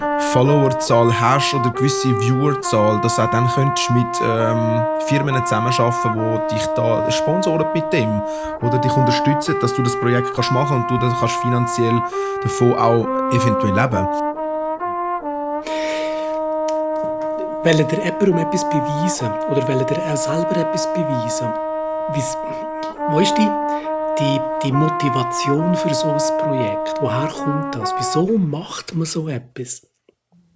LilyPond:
\new Staff \with { instrumentName = "trombone" } { \time 4/4 \tempo 4 = 68 d'8 dis'8 f'4 g'4 f'4~ | f'4 dis'4 f'4 dis'4~ | dis'4.~ dis'16 d'4 g'4 f'16~ | f'4.~ f'16 g'4 c'4 d'16~ |
d'16 dis'8 f'8 d'8 dis'2~ dis'16~ | dis'8. d'4 dis'2~ dis'16~ | dis'2 d'4 dis'4 | f'4 dis'2 cis'8 fis'8 | }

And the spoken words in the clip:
Followerzahl hast oder gewisse Viewerzahl, dass du auch dann könntest mit ähm, Firmen zusammenarbeiten, die dich da sponsoren mit dem oder dich unterstützen, dass du das Projekt kannst machen und du dann kannst finanziell davon auch eventuell leben. Wollen ihr jemandem etwas beweisen? Oder wollen ihr auch selber etwas beweisen? Wo ist die, die, die Motivation für so ein Projekt? Woher kommt das? Wieso macht man so etwas?